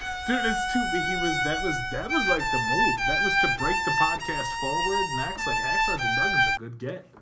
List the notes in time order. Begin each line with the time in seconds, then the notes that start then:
0.00 F#5
2.08 G5
2.39 A5
2.97 G5
3.58 A5
4.19 A#5
5.37 A5
5.98 G5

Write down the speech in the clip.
Dude, it's too. He was that was that was like the move. That was to break the podcast forward. Next, like Hacksaw Jim Duggan's a good get.